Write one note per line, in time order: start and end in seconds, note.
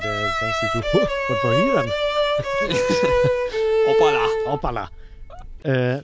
0.00 0.81 E5
0.82 1.08 D5
1.08 1.86 C#5
1.86 2.41 D5
2.43 2.68 C#5
2.68 3.49 B4
3.52 4.60 A4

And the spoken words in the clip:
der denkst du so, huh, was war hier dann? Hoppala. Hoppala. Äh,